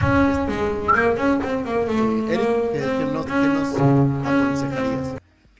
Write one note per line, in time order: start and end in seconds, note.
0.01 0.48 C#4
0.48 0.94 G#3
0.95 1.17 A#3
1.17 1.40 C#4
1.43 1.65 C4
1.65 1.87 A#3
1.87 2.33 A3
2.33 2.80 A#3
2.80 3.27 C4
3.28 3.75 C#4
3.77 4.23 C#3
4.23 4.70 C#4
4.70 5.17 C4